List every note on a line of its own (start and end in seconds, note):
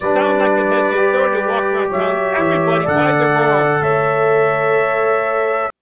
0.00 1.91 G3
0.00 0.96 D4
0.00 1.90 B4
0.00 1.90 D5
0.96 2.85 G4
1.90 2.37 F#3
1.90 2.82 C#5
1.90 2.87 E5
2.37 2.85 E3
2.82 3.80 D3
2.82 5.70 A4
2.82 3.77 D5
2.82 3.83 F#5
3.80 5.70 A3
3.80 5.70 C#5
3.80 5.70 E5